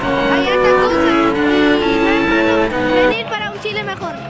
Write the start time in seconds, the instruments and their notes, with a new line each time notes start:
0.00 cello A#3, viola C#4, horn C#5, oboe F#5
0.44 cello B3, viola F#4, horn B4, oboe D5
0.89 cello C#4, viola E4, oboe E5
1.13 horn A4
1.33 viola D4, cello D4, oboe F#5
1.80 cello C#4, viola E4, oboe A5
2.27 cello A3, horn C#5
2.68 cello B3, viola D#4, horn B4, oboe F#5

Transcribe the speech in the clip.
hay esta cosa y no es malo venir para un Chile mejor.